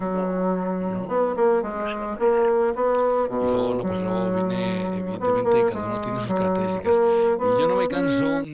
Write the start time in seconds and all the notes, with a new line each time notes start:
0.00 F#3
1.08 B3
1.36 A#3
1.62 G#3
2.19 A#3
2.75 B3
3.28 B2
3.82 F#3
5.19 B3
5.43 A#3
5.73 G#3
6.27 F#3
6.84 A#3
7.38 B3
7.89 C#4